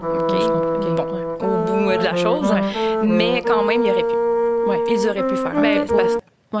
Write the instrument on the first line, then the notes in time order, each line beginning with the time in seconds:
bassoon
0.00 E3
1.39 A3
2.09 F3
2.40 G3
2.73 A3
3.07 F3
3.42 A#3
5.16 C4
5.52 D4
5.87 A#3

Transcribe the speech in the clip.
OK? Ouais, je comprends. Ok, Bon, ouais. au bout euh, de la chose. Ouais. Mais quand même, il aurait pu. Ouais. Ils auraient pu faire un Ben, test. pour- parce